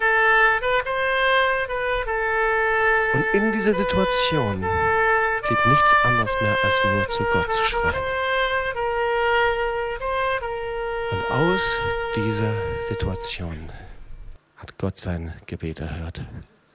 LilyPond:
\new Staff \with { instrumentName = "oboe" } { \time 4/4 \tempo 4 = 144 a'4. b'8 c''2 | b'4 a'2.~ | a'4 b'2 a'4~ | a'4 d''2 c''4~ |
c''4 ais'4 a'8 ais'8 c''4~ | c''4 ais'2. | c''4 ais'2.~ | ais'1 | }